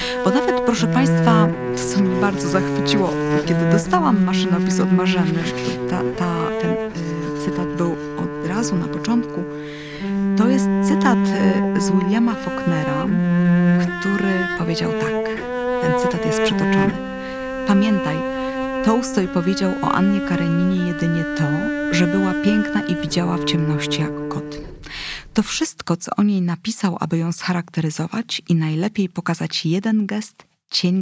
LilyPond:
\new Staff \with { instrumentName = "cello" } { \time 4/4 \tempo 4 = 78 b4 e4 b,4 cis4 | d8 e8 fis2 b,4 | a4 d2.~ | d4 g2. |
c'4 f4 f'4 a4 | b4 a8 g8 c'2~ | c'4 cis'2 d'4~ | d'2 d2 | }